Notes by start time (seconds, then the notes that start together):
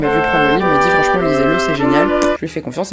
0.00 A3 A4 C5 F#5
0.59 B3 G4 D5 G5
1.19 C4 C5 E5
1.77 D4 F4 A4 D5
2.07 B4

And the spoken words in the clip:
m'a vu prendre le livre, m'a dit franchement lisez-le, c'est génial. Je lui fais confiance.